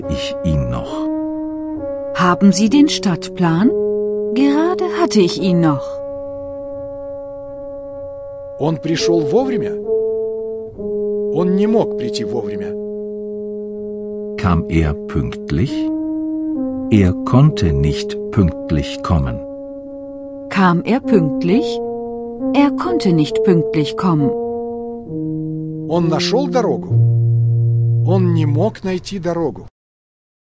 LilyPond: \new Staff \with { instrumentName = "tuba" } { \time 4/4 \tempo 4 = 67 cis'4 dis'4 cis'4 fis4 | gis2 cis'2~ | cis'2 a8 gis8 a4 | gis1~ |
gis4. dis'4 c'4 gis8~ | gis8 cis'2. c'8 | ais4 c'8 ais8 a4 ais4 | dis4 f4 ais,2 | }